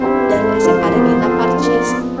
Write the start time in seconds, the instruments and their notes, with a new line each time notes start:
0.00 tuba C4, trombone E4, horn G4, trumpet C5
0.18 tuba B3
0.40 tuba A3, horn A4
0.61 trombone F4
0.81 tuba E3, trombone G4, horn A#4
1.20 tuba F3, trombone F4, horn A4
1.61 tuba A#3, horn A#4, trumpet D5